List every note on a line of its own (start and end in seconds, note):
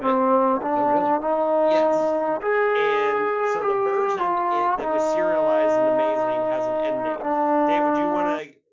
0.00 0.60 C4
0.62 1.20 D4
1.20 2.40 D#4
2.41 3.61 G#4
3.61 4.18 G4
4.18 4.78 F4
4.79 7.19 D#4
7.20 8.39 D4